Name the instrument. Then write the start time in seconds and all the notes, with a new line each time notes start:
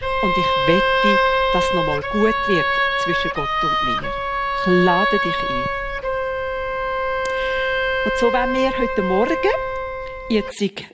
oboe
0.01 C5
2.02 C#5
3.35 D#5
4.02 C#5
6.02 C5